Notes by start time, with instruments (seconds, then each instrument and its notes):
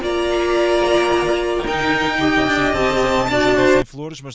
0.00 cello A#3, viola F4, violin D5 A#5
1.63 viola D#4, cello D#4, violin A#4 G5
2.20 viola G4, violin D#5
2.47 cello D4
2.73 cello C4, violin A5
3.28 cello D4, viola F#4, violin D5
3.56 violin C5